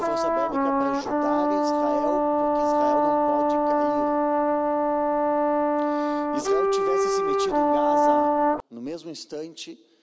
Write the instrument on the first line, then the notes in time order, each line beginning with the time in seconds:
trombone
0.00 E4
0.51 C#4
1.09 D4
6.44 G4
7.50 D4